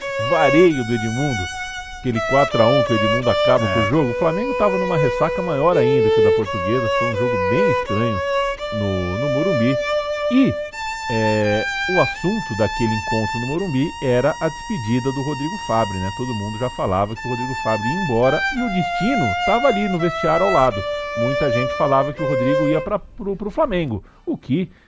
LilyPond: \new Staff \with { instrumentName = "violin" } { \time 4/4 \tempo 4 = 84 cis''4 fis''2 e''8 d''8 | cis''8 d''8 cis''8 b'2~ b'8 | a'4 cis''4 b'4 cis''4 | d''2. a''4 |
g''4 a''2 ais''4~ | ais''1 | a''4. g''8 f''2 | e''4 d''2 c''4 | }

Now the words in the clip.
vareio do Edmundo, aquele 4 a 1 que o Edmundo acaba é. com o jogo. O Flamengo estava numa ressaca maior ainda que o da Portuguesa. Foi um jogo bem estranho no, no Morumbi. E é, o assunto daquele encontro no Morumbi era a despedida do Rodrigo Fabre, né? Todo mundo já falava que o Rodrigo Fabre ia embora e o destino estava ali no vestiário ao lado. Muita gente falava que o Rodrigo ia para o Flamengo, o que